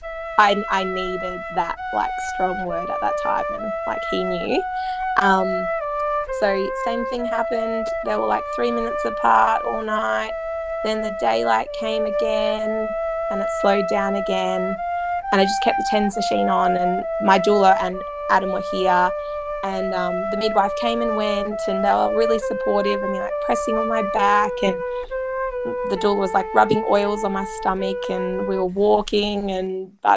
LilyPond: \new Staff \with { instrumentName = "flute" } { \time 4/4 \tempo 4 = 67 e''2 fis''4 d''4 | e''4 fis''4 e''8 d''8 c''4 | e''4 d''2 e''4~ | e''4 d''4 e''2~ |
e''8 f''8 g''4 f''4 e''4 | d''2 e''4 d''4 | e''8 d''8 c''4 d''4 b'4 | c''8 b'8 a'2 b'4 | }